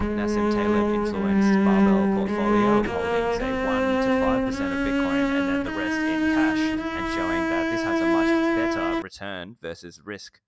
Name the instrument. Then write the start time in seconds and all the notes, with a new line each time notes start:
cello
0.00 G#3
1.13 G3
2.27 G#3
2.86 A#3
3.40 C4
4.52 C#4
5.65 D#4
6.78 E4